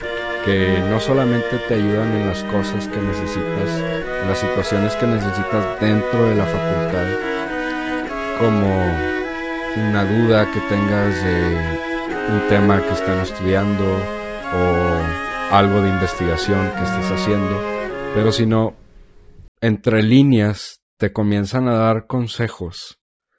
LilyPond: <<
  \new Staff \with { instrumentName = "clarinet" } { \time 4/4 \tempo 4 = 104 d''4 dis''4 d''4 dis''4~ | dis''4 b'4. cis''8 dis''4 | e''4 fis''8 e''8 dis''4 e''4 | fis''2 e''4 fis''4 |
gis''2 a''2 | gis''4 fis''4 e''4 dis''4~ | dis''4 f''8 fis''8 gis''4 f''4 | fis''4 f''8 dis''4. cis''4 | }
  \new Staff \with { instrumentName = "viola" } { \time 4/4 ais'1~ | ais'4 gis'4. ais'8 b'4~ | b'4 cis''4 b'2 | ais'4 b'4 cis''4 b'4~ |
b'2 cis''4 b'4~ | b'4 gis'4. ais'8 c''4~ | c''4 cis''4 dis''4 cis''4~ | cis''8 c''8 cis''4. c''8 gis'4 | }
  \new Staff \with { instrumentName = "cello" } { \time 4/4 f'4 g'4 f'4 g'4 | dis'2 e'4 fis'4 | gis'4 fis'2 gis'4 | fis'8 e'8 dis'4 gis'4 fis'4 |
e'2. fis'4 | e'4 dis'4 e'8 fis'8 gis'4~ | gis'1 | fis'8 gis'8 ais'4 gis'8. fis'16 f'4 | }
  \new Staff \with { instrumentName = "cello" } { \time 4/4 ais4 g8 gis8 ais4 dis4 | g4 gis4 e4 b4 | ais8 gis8 ais4 b4 e4 | dis'8 cis'8 b4 cis'4 dis'4 |
e'4 dis'4 cis'4 dis'4 | e'4 c'4 cis'4 gis4~ | gis4 cis'4. c'8 cis'8 f'8 | ais8 gis8 fis4 gis4 cis4 | }
>>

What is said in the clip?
que no solamente te ayudan en las cosas que necesitas o en las situaciones que necesitas dentro de la facultad, como una duda que tengas de un tema que están estudiando o algo de investigación que estés haciendo, pero sino entre líneas te comienzan a dar consejos